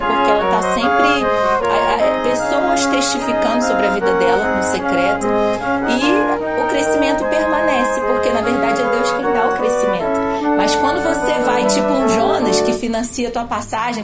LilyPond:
<<
  \new Staff \with { instrumentName = "clarinet" } { \time 4/4 \tempo 4 = 150 cis''4. dis''8 f''4 dis''4 | cis''4 dis''4 f''2 | dis''4 f''4 fis''2 | f''4 dis''4 f''8 fis''8 gis''4 |
g''2 gis''2 | dis''4 f''2 fis''4 | d''4 e''4 fis''2~ | fis''4 e''2 d''4 | }
  \new Staff \with { instrumentName = "flute" } { \time 4/4 gis'4 ais'8 c''8 cis''4 c''4 | ais'4 gis'2.~ | gis'2 ais'4 gis'4~ | gis'2. ais'4~ |
ais'2 c''2~ | c''4 cis''2. | b'4 a'2. | b'2 a'8 g'8 fis'4 | }
  \new Staff \with { instrumentName = "trombone" } { \time 4/4 f'4 fis'4 gis'4. fis'8 | f'4 dis'2 cis'4 | dis'2 cis'4 dis'4 | cis'4 gis4 cis'8 dis'8 f'4 |
dis'1 | gis'2. fis'4~ | fis'4 e'4 d'2~ | d'2 cis'4 a4 | }
  \new Staff \with { instrumentName = "bassoon" } { \time 4/4 cis'4 fis4 cis4 gis4 | ais4 c'4 cis'2~ | cis'4 c'4 ais4 c'4 | cis'4 c'4 cis'4 d'4 |
dis'4 dis4 gis2~ | gis4 cis'4 b4 ais4 | b4 cis'4 d'4. cis'8 | b8 a8 g4 a4 d4 | }
>>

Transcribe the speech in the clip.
porque ela tá sempre. a- a- pessoas testificando sobre a vida dela no secreto. E o crescimento permanece, porque na verdade é Deus quem dá o crescimento. Mas quando você vai, tipo um Jonas, que financia tua passagem